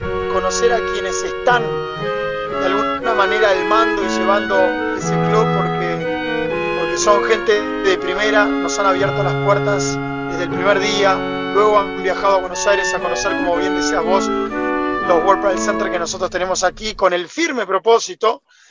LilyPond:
<<
  \new Staff \with { instrumentName = "oboe" } { \time 4/4 \tempo 4 = 120 cis''2. dis''4~ | dis''4 e''4 fis''4 gis''4 | fis''2 e''2 | fis''4 gis''4 cis''4 dis''4 |
f''1~ | f''4 fis''2.~ | fis''4 a''4 gis''4 fis''4 | e''4 d''2 cis''4 | }
  \new Staff \with { instrumentName = "clarinet" } { \time 4/4 ais'1 | c''4 cis''4 b'8 a'8 gis'4 | cis''4 b'8 a'8 gis'2 | b'2 ais'4 gis'4~ |
gis'1~ | gis'4 a'2.~ | a'4 cis''4 d''8 e''16 d'16 a'4~ | a'8 g'8 fis'4 e'2 | }
  \new Staff \with { instrumentName = "clarinet" } { \time 4/4 fis'1 | gis'2 fis'4 e'4~ | e'4 dis'4 b2 | dis'4 f'2 dis'4 |
cis'1~ | cis'1~ | cis'4 fis'4. e'8 d'4 | cis'4 d'4 b4 a4 | }
  \new Staff \with { instrumentName = "double bass" } { \time 4/4 fis2. dis4 | gis4 cis'4 dis'4 e'4 | a4 b4 e2 | b8 ais8 gis4 ais4 c'4 |
cis'2 cis2~ | cis4 fis2.~ | fis2 b8 cis'8 d'4 | a4 b4 gis4 a4 | }
>>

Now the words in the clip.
conocer a quienes están de alguna manera al mando y llevando ese club, porque porque son gente de primera, nos han abierto las puertas desde el primer día, luego han viajado a Buenos Aires a conocer, como bien decías vos, los World Padel Center que nosotros tenemos aquí, con el firme propósito